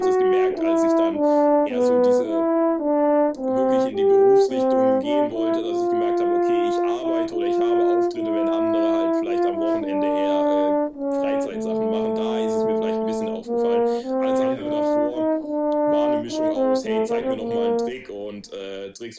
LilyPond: \new Staff \with { instrumentName = "horn" } { \time 4/4 \tempo 4 = 107 fis'4 e'4 d'4 b4 | e'4 d'4 c'4 g'4 | c'4 d'8 e'8 f'2~ | f'8 e'8 f'4. e'4.~ |
e'8 f'8 e'8 d'2 cis'8~ | cis'8 a2.~ a8 | ais4 c'4 d'4 dis'8 d'8~ | d'4 dis'8 c'8 a8 ais16 c'16 ais4 | }